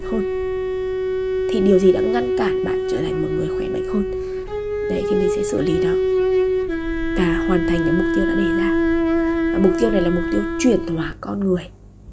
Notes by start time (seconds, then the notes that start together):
0.00 F#4
4.47 G#4
5.58 F#4
6.68 E4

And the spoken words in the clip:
hơn. Thì điều gì đã ngăn cản bạn trở thành một người khỏe mạnh hơn? Đấy thì mình sẽ xử lý nó. Và hoàn thành cái mục tiêu đã đề ra. Và mục tiêu này là mục tiêu chuyển hóa con người.